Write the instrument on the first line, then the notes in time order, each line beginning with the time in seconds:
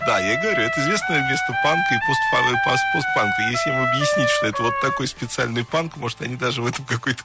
trumpet
0.00 E5
1.01 F#5
1.51 G5
2.00 A5
2.52 G5
3.01 F#5
3.53 E5
3.99 D5
4.53 C#5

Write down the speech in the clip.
Да, я говорю, это известное место панка и постпанка. Если им объяснить, что это вот такой специальный панк, может, они даже в этом какой-то